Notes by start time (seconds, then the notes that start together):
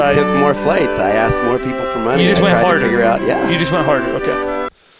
0.00 F#3 D4 A4 D5
0.53 G3 G4 B4
0.82 A3
1.04 B3 D5
1.57 C4 E5
2.08 F3 A4 D5
2.62 G3 B3 G4
2.93 F4
3.14 C3 G3 E4 C5
3.64 C4 E4
3.72 G4
4.19 B3 D4 D5
4.47 E5